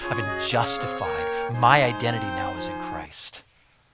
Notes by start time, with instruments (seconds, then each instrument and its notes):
0.00 bassoon C#3, clarinet F4, oboe G#4, flute C#5
0.24 clarinet F#4, flute D#5
0.50 bassoon C#4, clarinet G#4, oboe C#5, flute F5
0.77 bassoon C4
1.01 bassoon A#3, clarinet A#4, flute G5
1.51 bassoon G#3, clarinet D#4, oboe C5, flute G#5
2.03 bassoon C4, flute G5
2.53 bassoon F3, flute G#5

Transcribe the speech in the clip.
I've been justified. My identity now is in Christ.